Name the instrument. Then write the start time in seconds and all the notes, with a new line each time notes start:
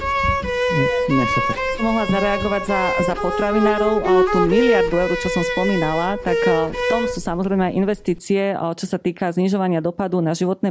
viola
0.00 C#5
0.43 B4
1.10 C#5
1.55 C5
1.77 C#5
2.68 C5
3.15 G#4
4.04 F#4
4.26 G#4
4.50 A#4
4.91 B4
6.26 A#4
6.73 B4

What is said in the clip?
Nech sa páči. Som mohla zareagovať za, za potravinárov a o tú miliardu eur, čo som spomínala, tak e, v tom sú samozrejme aj investície, e, čo sa týka znižovania dopadu na životné